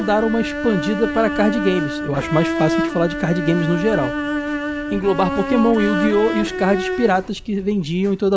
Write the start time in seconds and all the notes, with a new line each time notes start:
0.00 D4
2.21 E4
2.89 D4
5.03 C#4
5.74 D4
6.10 E4
6.47 F#4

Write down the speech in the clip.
dar uma expandida para card games. Eu acho mais fácil a gente falar de card games no geral. Englobar Pokémon, Yu-Gi-Oh! e os cards piratas que vendiam em toda